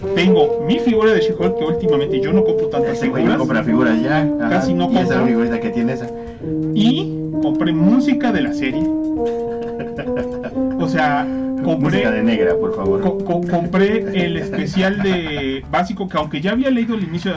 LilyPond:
\new Staff \with { instrumentName = "tuba" } { \time 4/4 \tempo 4 = 131 g8 a8 ais4 a4 ais4 | a8 g8 a4 ais4 dis4 | dis'4 d'4 c'4 ais4~ | ais2 dis2 |
dis'4 d'2 dis'4 | ais2 b4 c'4~ | c'2 b4 a4 | g4 f4 g2 | }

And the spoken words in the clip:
Tengo mi figura de She-Hulk, que últimamente yo no compro tantas Ese güey no figuras. compra figuras ya. Ajá. Casi no Y esa ahorita que tiene esa. Y compré música de la serie. O sea, compré, Música de negra, por favor. co- co- compré el especial de básico, que aunque ya había leído el inicio de